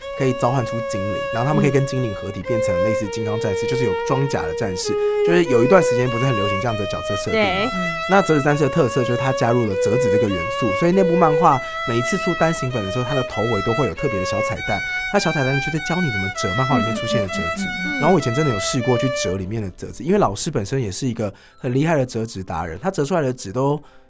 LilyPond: \new Staff \with { instrumentName = "violin" } { \time 4/4 \tempo 4 = 99 cis''1 | c''4 ais'2. | gis'4 b'4 cis''4 dis''4 | e''2 cis''2 |
b'4 cis''4 b'4 e''4~ | e''4 dis''4 e''4 cis''4 | fis''4 g''4 fis''4 e''4 | d''8 e''8 fis''4 e''4 d''4 | }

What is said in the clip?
可以召唤出精灵，然后他们可以跟精灵合体，变成类似金刚战士，就是有装甲的战士。就是有一段时间不是很流行这样子的角色设定对嘛？嗯那折纸战士的特色就是它加入了折纸这个元素，所以那部漫画每一次出单行本的时候，它的头尾都会有特别的小彩蛋。它小彩蛋呢，就在教你怎么折漫画里面出现的折纸。嗯然后我以前真的有试过去折里面的折纸，因为老师本身也是一个很厉害的折纸达人，他折出来的纸都